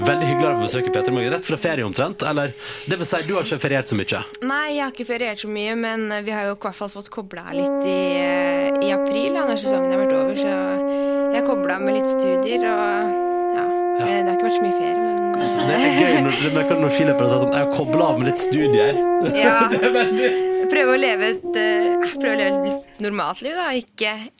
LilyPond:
\new Staff \with { instrumentName = "horn" } { \time 4/4 \tempo 4 = 84 f'4 fis'4 gis'2~ | gis'1~ | gis'2~ gis'8 cis'4.~ | cis'4. c'4 cis'4.~ |
cis'8 c'4 f'2~ f'8~ | f'2. cis'4~ | cis'4 dis'8 f'16 fis'16 gis'8 f'8 cis'8 fis'8~ | fis'2 f'4 cis'4 | }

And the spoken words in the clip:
Veldig hyggelig å være på besøk i P3 Morgen. Rett fra ferie omtrent? Eller det vil si, du har ikke feriert så mye? Nei, jeg har ikke feriert så mye, men vi har jo i hvert fall fått kobla litt i, eh, i april, da, når sesongen har vært over. Så jeg kobla med litt studier, og ja. Ja. eh, Det har ikke vært så mye ferie, men Så det er gøy når, merker når skiløpere sier sånn Jeg har kobla av med litt studier. ja. Det er veldig Prøve å leve et, prøve å leve et normalt liv, da. Ikke,